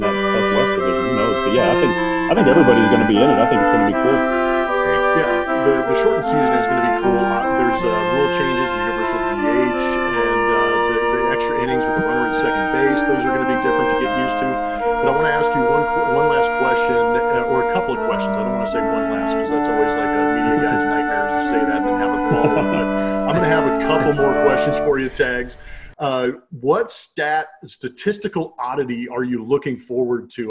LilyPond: <<
  \new Staff \with { instrumentName = "flute" } { \time 4/4 \tempo 4 = 77 d''4 e''4 a''4 g''4 | f''4 e''4 d''4 e''4 | f''4 g''4 a''2~ | a''4 ais''2 g''4~ |
g''2 f''2~ | f''2. e''4~ | e''4 fis''2.~ | fis''4 e''2 d''4 | }
  \new Staff \with { instrumentName = "oboe" } { \time 4/4 b'4 c''2 b'4 | a'4 g'2. | a'4 ais'8 c''2~ c''8 | d''2. ais'4~ |
ais'4 c''2 ais'4~ | ais'1 | a'1 | b'2 a'8 g'8 fis'4 | }
  \new Staff \with { instrumentName = "clarinet" } { \time 4/4 g'2 f'8 e'8 d'4 | c'8 d'8 e'8 f'8 g'8. f'16 e'8 g'8 | c'8 f'4 e'8 f'2~ | f'2. dis'4~ |
dis'2. d'4~ | d'1 | cis'4 d'2.~ | d'2 cis'4 a4 | }
  \new Staff \with { instrumentName = "bassoon" } { \time 4/4 g4 c'4 f4 g4 | a8 b8 c'4 b4 c'8 ais8 | a4 g8 c'8 f4 f'8 e'8 | d'8 c'8 ais2 dis4 |
dis'8 d'8 c'8 ais8 gis4 ais4~ | ais2. a16 g8. | a4 d2 d'8 cis'8 | b8 a8 g4 a4 d4 | }
>>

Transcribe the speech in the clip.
that tough West division. Who knows? But yeah, I think I think everybody's going to be in it. I think it's going to be cool. Great. Yeah, the the shortened season is going to be cool. Uh, there's uh, rule changes, the universal DH, and uh, the the extra innings with the runner at second base. Those are going to be different to get used to. But I want to ask you one one last question, uh, or a couple of questions. I don't want to say one last because that's always like a media guy's nightmare is to say that and then have a follow up. but I'm going to have a couple more questions for you, tags. Uh, what stat statistical oddity are you looking forward to?